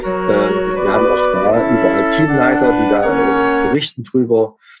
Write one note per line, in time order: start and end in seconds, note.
0.00 0.78 F#3
0.00 1.50 F#4
0.00 0.74 A#4
0.00 0.76 C#5
0.74 1.53 B3
0.74 1.49 B4
0.74 1.51 D5
1.51 2.25 C#4
1.51 2.27 E4
1.51 2.62 A4
1.51 2.26 E5
2.25 3.00 D4
2.25 3.02 D4
2.25 3.75 F#5
2.62 2.99 B4
3.01 3.75 A#3
3.01 3.75 C#4
3.01 3.75 C#5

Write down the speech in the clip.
Ähm, wir haben auch da überall Teamleiter, die da äh, berichten drüber.